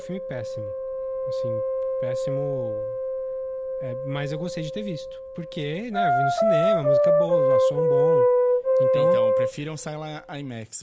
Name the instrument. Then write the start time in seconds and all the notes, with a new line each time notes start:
horn
0.00 C5
5.93 F5
6.37 E5
6.83 D5
7.29 C5
7.74 B4
8.64 C5